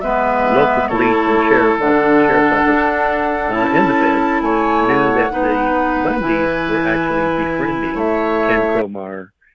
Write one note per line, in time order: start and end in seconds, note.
0.00 0.90 G#3
0.00 0.91 B3
0.00 0.89 B4
0.00 0.88 E5
0.88 1.78 A3
0.88 1.80 E4
0.88 4.42 A4
0.88 1.76 C#5
1.78 2.65 D3
1.78 3.51 D4
1.78 3.52 F#5
2.65 3.53 D4
3.51 4.41 C#4
3.51 5.28 E4
3.51 4.40 A5
4.41 5.30 A3
4.41 5.32 C#5
4.41 4.85 G#5
4.86 6.19 F#5
5.30 6.20 B3
5.30 6.18 D#4
5.30 7.94 B4
6.19 7.94 E3
6.19 8.82 E4
6.19 7.97 G#5
7.94 8.82 A3
7.94 8.82 C#5
7.94 8.82 E5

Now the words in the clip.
local police and sheriff office, sheriff's office uh, and the feds knew that the Bundys were actually befriending Ken Cromar